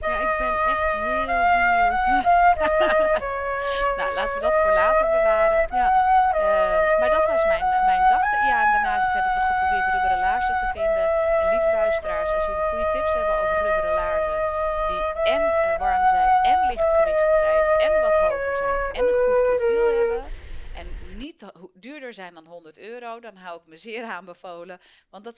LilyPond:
\new Staff \with { instrumentName = "flute" } { \time 4/4 \tempo 4 = 95 dis''2 f''4 fis''8 f''8 | dis''4 cis''2 dis''4 | e''4 fis''4 dis''4. e''8 | fis''4 gis''4 fis''2~ |
fis''4 e''2 dis''4~ | dis''1 | e''4 fis''4. e''8 dis''4~ | dis''4 cis''4 b'4 ais'4 | }